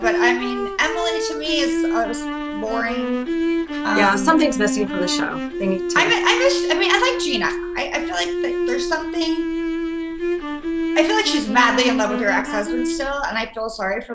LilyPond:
\new Staff \with { instrumentName = "viola" } { \time 4/4 \tempo 4 = 147 f'4 g'4 a'4. e'8~ | e'4 d'4. c'8 b4 | e'4 d'4 c'2 | d'4 c'8 f'2~ f'8~ |
f'2.~ f'8 e'8 | f'2 e'2~ | e'4 f'8 d'8 e'4. d'8 | c'4. b8 c'8 d'8 e'4 | }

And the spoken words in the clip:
but I mean Emily to me is uh, was boring. yeah, Um, something's missing from the show. They need to. I mean, I miss. I mean, I like Gina. I, I feel like that there's something. I feel like she's madly in love with her ex-husband still, and I feel sorry for